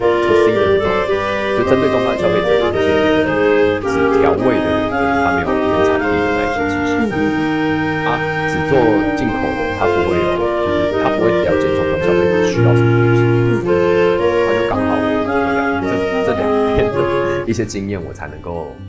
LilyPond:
<<
  \new Staff \with { instrumentName = "clarinet" } { \time 4/4 \tempo 4 = 110 d''2. dis''4 | d''4 dis''4 c''4 ais'8 gis'8 | dis''4 f''4 dis''4 f''4~ | f''4 g''2.~ |
g''2 f''8 dis''8 d''4 | dis''8 d''8 c''2 ais'4~ | ais'4 c''4 cis''4 dis''4 | f''4 dis''2 cis''4 | }
  \new Staff \with { instrumentName = "viola" } { \time 4/4 ais'4. c''8 b'4 c''4~ | c''8 ais'16 gis'16 ais'4 gis'4 g'4 | gis'2 g'4 c''4 | ais'1~ |
ais'4 c''2 ais'4~ | ais'2 a'4 f'4~ | f'4 a'4 ais'4 gis'4~ | gis'4 ais'4 gis'2 | }
  \new Staff \with { instrumentName = "clarinet" } { \time 4/4 f'4 g'8 a'8 g'2 | gis'8 g'16 f'16 dis'2 cis'4 | dis'4 cis'4 dis'2 | d'4 dis'2.~ |
dis'2 f'2 | dis'8 f'8 g'4 f'8 dis'8 cis'4~ | cis'4 f'2 dis'4 | cis'4. c'16 ais16 c'4 f'4 | }
  \new Staff \with { instrumentName = "tuba" } { \time 4/4 ais8 a8 g8 fis8 g4 c'4 | f8 ais8 g8 dis8 gis4 ais4 | c'4 cis'4 c'8 ais8 gis4 | ais4 dis2. |
dis'8 d'8 c'8 ais8 a8 f8 ais8 d'8 | g8 f8 dis4 f4 ais,4~ | ais,4 f4 ais4 c'4 | cis'4 fis4 gis4 cis4 | }
>>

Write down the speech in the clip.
To C 的这种，就针对中方消费者的这些只调味的人，可能他没有原产地的那一些知识。嗯嗯。啊，只做进口的，他不会有，就是他不会了解终端消费者需要什么东西。嗯，他就刚好我有有两这这两边的一些经验，我才能够